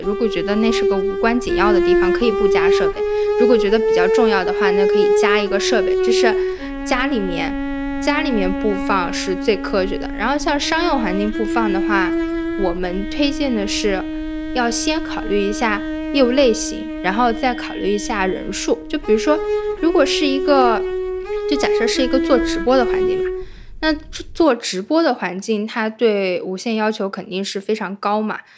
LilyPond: \new Staff \with { instrumentName = "viola" } { \time 4/4 \tempo 4 = 82 g'2 f'4 g'4 | gis'4 a'4 gis'4. fis'8~ | fis'4 cis'2.~ | cis'2~ cis'8 dis'4 e'8~ |
e'4. dis'2~ dis'8~ | dis'1~ | dis'2 gis'4 fis'4~ | fis'4 gis'4 e'4 fis'4 | }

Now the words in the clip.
如果觉得那是个无关紧要的地方，可以不加设备；如果觉得比较重要的话，那可以加一个设备。这是家里面家里面布放是最科学的。然后像商用环境布放的话，我们推荐的是要先考虑一下业务类型，然后再考虑一下人数。就比如说，如果是一个。就假设是一个做直播的环境嘛，那做直播的环境，它对无线要求肯定是非常高嘛。